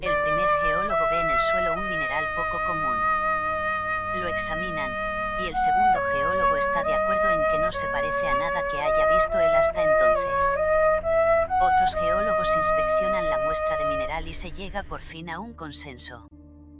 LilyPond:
\new Staff \with { instrumentName = "flute" } { \time 4/4 \tempo 4 = 136 d''2 e''2 | dis''1~ | dis''1~ | dis''8 fis''4 cis''2 dis''8~ |
dis''4. cis''2~ cis''8 | dis''4 e''4 dis''4 cis''4 | dis''4 e''4 fis''4 dis''4~ | dis''1 | }